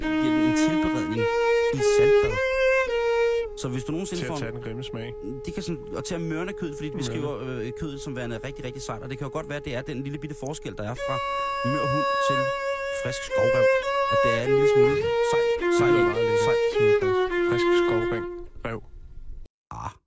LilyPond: \new Staff \with { instrumentName = "violin" } { \time 4/4 \tempo 4 = 104 dis'2 ais'4 gis'4 | c''4 ais'4 gis'2~ | gis'1~ | gis'1~ |
gis'2. cis''4~ | cis''2. c''4 | cis''4 gis'4 ais'4 f'4 | ais'4 gis'8 fis'8 f'2 | }